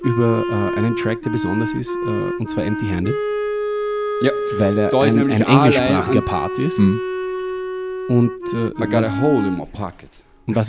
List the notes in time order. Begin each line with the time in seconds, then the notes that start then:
0.00 F4
1.20 D#4
1.84 F4
2.41 D#4
3.01 G#4
5.39 C#4
6.00 F#4
8.39 F4
8.72 D#4
9.01 C#4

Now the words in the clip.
über äh, einen Track, der besonders ist, äh, und zwar Empty Handed. Ja. Weil er ein, ein englischsprachiger Part ist. Mhm. Und, äh, I got a hole in my pocket. Und was